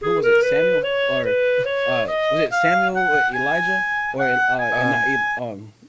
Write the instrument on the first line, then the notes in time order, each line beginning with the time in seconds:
clarinet
0.01 G#4
0.22 A#4
0.42 B4
0.83 C#5
1.24 B4
1.65 C#5
2.06 D#5
2.50 F5
2.94 F#5
3.32 G#5
4.17 F#5
4.58 G#5